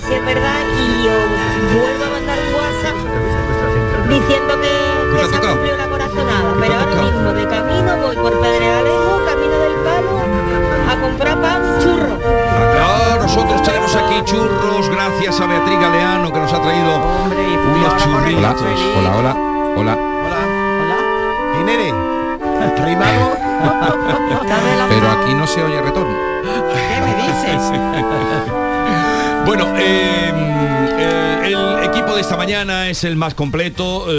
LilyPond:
<<
  \new Staff \with { instrumentName = "flute" } { \time 4/4 \tempo 4 = 59 cis''2 b'4 cis''4 | d''2. dis''4 | d''4 c''2 ais'4 | f''4 g''8 a''8 ais''4 a''4 |
g''4 ais''4 a''2 | ais''2 fis''4 g''8 a''8~ | a''2 g''2 | fis''4 e''2 d''4 | }
  \new Staff \with { instrumentName = "oboe" } { \time 4/4 a'2 b'4 a'4~ | a'2 ais'4. a'8 | ais'2 a'4 f'4 | d''4 c''4 ais'8 c''8 d''4 |
c''4 d''4 dis''4 d''4~ | d''2 a'4 b'8 c''8 | d''4. c''8 b'4. cis''8 | d''4 b'4 a'8 g'8 fis'4 | }
  \new Staff \with { instrumentName = "clarinet" } { \time 4/4 e'1 | fis'2 g'4 dis'4 | f'4 g'4 f'8 dis'8 d'4 | ais'4 e'8 fis'8 g'4 f'4 |
g'2. fis'4 | g'4 d'8 e'8 fis'8 e'8 d'4 | g'4 fis'4. e'16 dis'16 e'4 | d'2 cis'4 a4 | }
  \new Staff \with { instrumentName = "bassoon" } { \time 4/4 a,4 a4 gis4 a4 | d2 g4 c'4 | ais4 dis4 f4 ais,4 | ais4 a4 g4 d'4 |
dis'4 d'4 c'4 d'4 | g8 a8 b8 c'8 d'8 c'8 b4 | g4 d4 e8 fis8 g8 a8 | b8 a8 g4 a4 d4 | }
>>